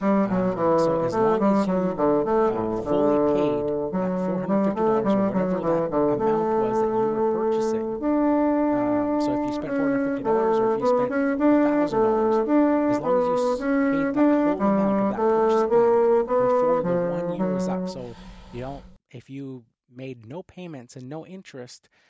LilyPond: \new Staff \with { instrumentName = "bassoon" } { \time 4/4 \tempo 4 = 107 g8 fis8 e4 a8 g8 fis8 d8 | a8 a,8 d2 fis4 | g8 a8 g8 fis8 e8 d8 a4~ | a2~ a16 d'4.~ d'16~ |
d'4~ d'16 cis'4 a4 b8 cis'16~ | cis'16 d'4 a4 d'4 b8.~ | b16 cis'4 d'8. g4 a4 | ais4 b4 f4 fis4 | }